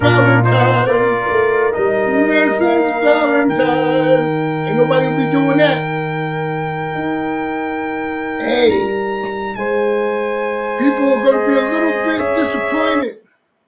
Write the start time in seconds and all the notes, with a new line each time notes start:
0.00 A#2 D4 F4 A#4
0.44 D#4 C5
0.86 A#3 F4 A#4 D5
1.31 A3
1.72 G3 D#4 D#5
2.60 A#3 F5
3.04 D4
3.46 D#3 D#4 G5
6.94 D#4
8.68 G3 A#5
9.55 G#3 C5 G#5
11.30 G#4 D#5
12.18 C#4 C#5 E5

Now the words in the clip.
Valentine, Mrs. Valentine. Ain't nobody be doing that. Hey, people are going to be a little bit disappointed